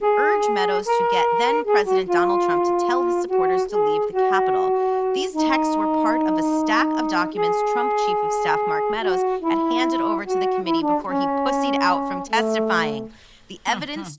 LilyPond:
\new Staff \with { instrumentName = "saxophone" } { \time 4/4 \tempo 4 = 147 gis'2 ais'2 | gis'8 fis'8 f'2. | fis'4 gis'4 fis'2~ | fis'4 dis'2.~ |
dis'2 gis'2~ | gis'2 fis'4 e'4~ | e'4 fis'4 e'8 d'8 cis'4~ | cis'2 a2 | }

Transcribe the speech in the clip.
urge Meadows to get then President Donald Trump to tell his supporters to leave the Capitol. These texts were part of a stack of documents Trump Chief of Staff Mark Meadows had handed over to the committee before he pussied out from testifying. The hmm, evidence hmm.